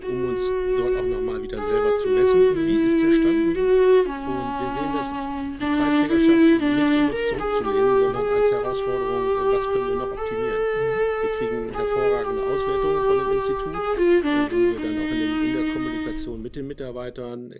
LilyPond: \new Staff \with { instrumentName = "viola" } { \time 4/4 \tempo 4 = 118 fis'2. gis'4 | fis'4 e'2 fis'4 | cis'2. d'4 | e'4 d'4 ais'8 gis'8 g'4 |
gis'4 g'2. | a'2. gis'4 | g'2. gis'8 f'8 | d'8 f'8 dis'2. | }